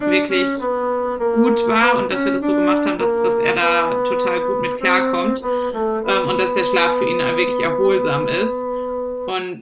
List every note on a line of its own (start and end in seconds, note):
0.00 0.28 D4
0.28 0.58 C#4
0.59 1.18 B3
1.18 1.78 A#3
1.79 2.09 B3
2.11 2.41 C#4
2.41 2.98 D4
2.98 3.58 A#3
3.59 4.79 B3
4.79 5.39 C4
5.41 5.72 B3
5.72 6.02 A3
6.02 9.30 B3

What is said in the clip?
wirklich gut war und dass wir das so gemacht haben, dass, dass er da total gut mit klarkommt ähm, und dass der Schlaf für ihn wirklich erholsam ist und